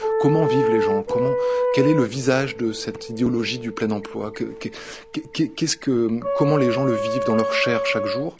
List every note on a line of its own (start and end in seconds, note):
0.00 1.03 A4
1.07 2.10 B4
2.10 6.22 A4
6.22 8.29 C#5